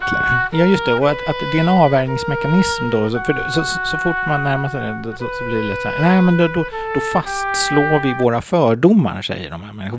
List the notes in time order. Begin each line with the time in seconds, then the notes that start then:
0.00 F#4
0.52 A#4
1.01 B4
2.06 A#4
3.13 F#4
5.19 B4
6.71 A4
7.24 G4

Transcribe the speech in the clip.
Hitler. Ja, just det. Och att, att det är en avvärjningsmekanism då. Så, för så, så, så fort man närmar sig det så, så blir det lätt så här. Nej, men då, då, då fastslår vi våra fördomar, säger de här människorna.